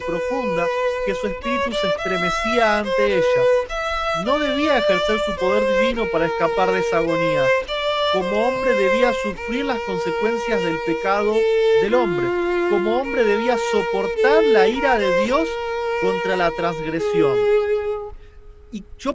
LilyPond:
\new Staff \with { instrumentName = "violin" } { \time 4/4 \tempo 4 = 106 b'2~ b'8 cis''8 d''8 e''8~ | e''4 c''8 b'4 e''4 d''8~ | d''4. c''4 ais'4.~ | ais'8 c''4 d''4 c''4.~ |
c''8 ais'2.~ ais'8 | a'4 f'2 ais'4~ | ais'4 a'4 ais'8 c''8 ais'4~ | ais'2 gis'2 | }